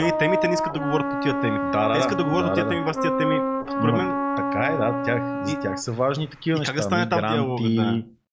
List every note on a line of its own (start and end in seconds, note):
0.00 0.73 D#4
0.74 2.93 C#4
2.93 3.65 C4
3.65 5.85 C#4